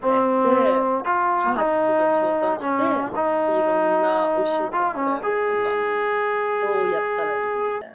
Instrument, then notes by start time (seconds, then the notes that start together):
trombone
0.01 C4
1.05 F4
1.56 D#4
2.60 C#4
3.15 D#4
4.71 F4
4.94 C#4
5.22 G#4